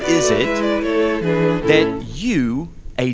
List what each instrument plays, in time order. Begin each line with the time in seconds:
0.00 cello B3, viola F#4, violin B4 D5
0.21 cello A3
0.42 cello G#3, viola E4, violin E5
0.61 violin D5
0.81 cello A3, violin A4 C#5
1.21 cello E3, viola D4, violin G#4 B4
1.60 cello A2, viola C#4, violin E4 A4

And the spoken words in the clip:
is it that you, a